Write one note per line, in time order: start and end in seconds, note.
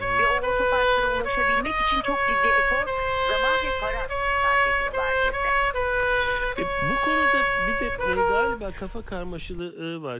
0.00 0.41 C#5
0.42 1.24 B4
1.24 1.63 C#5
1.63 2.04 D#5
2.04 2.85 C#5
2.85 4.08 C5
4.09 4.90 C#5
4.92 5.32 C5
5.32 5.73 C#5
5.73 6.55 B4
6.55 7.98 C#5
7.98 8.16 B4
8.16 8.57 A#4